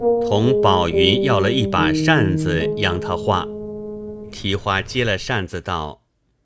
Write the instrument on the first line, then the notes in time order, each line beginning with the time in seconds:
tuba
0.00 A#3
0.41 G#3
0.91 G3
1.74 D#3
2.58 G#3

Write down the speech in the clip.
同宝云要了一把扇子，让他画。提花接了扇子道